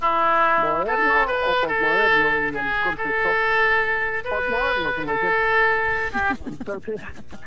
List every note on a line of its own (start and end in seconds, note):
0.01 0.85 E4
0.87 1.27 A4
1.27 1.67 B4
1.67 2.52 A4
2.54 2.96 G#4
2.97 4.24 A4
4.24 5.06 B4
5.06 6.12 A4
6.12 6.33 G4